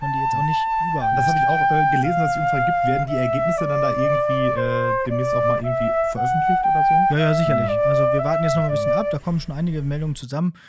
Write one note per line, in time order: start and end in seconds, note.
0.00 1.01 A5
1.01 2.03 G5
2.03 3.05 F5
3.07 3.57 E5
3.57 4.56 D5
4.56 5.07 C5
5.09 5.60 D5
5.62 6.14 E5
6.15 6.62 F#5
6.62 7.14 G5
7.17 7.68 E5
7.68 8.18 D5
8.18 8.68 E5
8.68 9.20 D5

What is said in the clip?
man die jetzt auch nicht über. Das habe ich auch äh, gelesen, dass es die Umfrage gibt. Werden die Ergebnisse dann da irgendwie äh, demnächst auch mal irgendwie veröffentlicht oder so? Ja, ja, sicherlich. Ja. Also wir warten jetzt noch mal ein bisschen ab, da kommen schon einige Meldungen zusammen